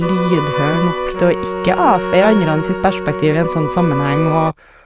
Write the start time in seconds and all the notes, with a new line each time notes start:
0.00 B3 F#4 B4 D5
1.12 F#3 A#4 C#5
3.37 B3 B4 D5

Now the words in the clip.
lydhør nok til å ikke avfeie andre sitt perspektiv i en sånn sammenheng, og,